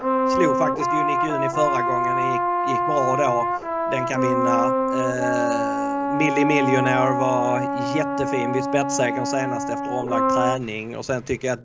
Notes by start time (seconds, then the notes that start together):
0.00 C4
0.79 F4
1.29 E4
1.54 F4
3.61 E4
4.13 C4
5.15 C#4
10.08 C4